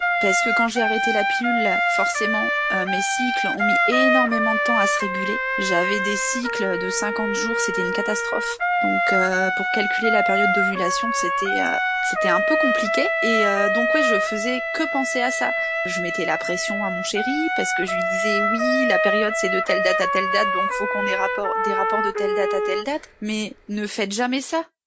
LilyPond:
\new Staff \with { instrumentName = "trumpet" } { \time 4/4 \tempo 4 = 84 f''4 g''4 f''4 d''4 | g''4 f''8 dis''8 d''4 c''4~ | c''4 ais'2. | f''4 fis''4 f''4 cis''4 |
fis''4 dis''4 e''4 dis''4 | e''1 | fis''4 e''4 dis''4 e''8 dis''8 | cis''4 b'4 a'4 gis'4 | }